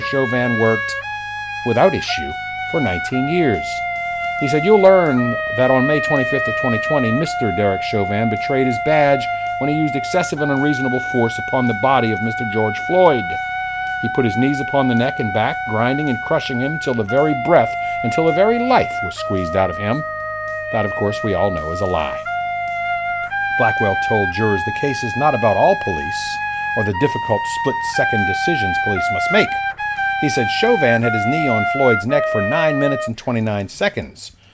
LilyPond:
\new Staff \with { instrumentName = "trumpet" } { \time 4/4 \tempo 4 = 58 cis''4 gis''4 fis''4 f''4~ | f''4 dis''2 f''4~ | f''2 fis''2~ | fis''1~ |
fis''8 f''2 dis''4.~ | dis''4. f''4 g''4 gis''8~ | gis''2 ais''4 g''4 | f''8 g''16 gis''16 g''4 f''4 dis''4 | }